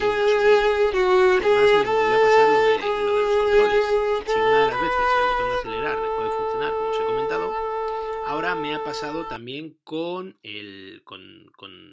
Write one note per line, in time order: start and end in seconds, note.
0.00 0.93 G#4
0.93 1.40 F#4
1.43 1.85 G#4
1.85 2.78 A4
2.80 4.21 G#4
4.26 4.71 A4
4.71 5.63 B4
5.63 9.36 A4